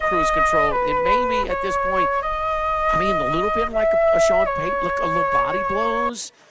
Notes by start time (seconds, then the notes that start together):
0.00 D#5
0.71 B4
1.49 C#5
2.22 D#5
3.72 E5
4.45 C#5